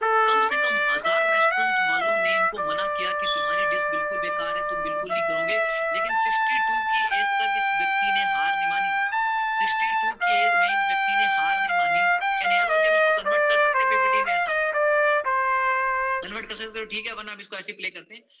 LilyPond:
\new Staff \with { instrumentName = "trumpet" } { \time 4/4 \tempo 4 = 118 a'4 d''4 e''4 fis''4 | e''4 d''2.~ | d''2 e''2 | a''2 g''2~ |
g''2 a''2 | f''4 g''2 f''4 | g''8 f''8 dis''4 d''4 c''4 | f''8 dis''8 d''4 c''2 | }